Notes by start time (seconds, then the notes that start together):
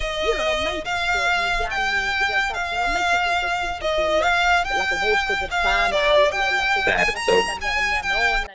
0.00 D#5
0.84 F5
1.70 G5
2.53 F5
3.81 D#5
4.22 F5
4.64 G5
5.50 F5
5.91 D5
6.31 G5
6.97 G#5
7.15 A#5
7.61 G#5
8.02 G5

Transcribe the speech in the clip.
io non ho mai visto negli anni, in realtà non ho mai seguito Beautiful, la conosco per fama, la, la, la l'ha certo. seguita mia, mia nonna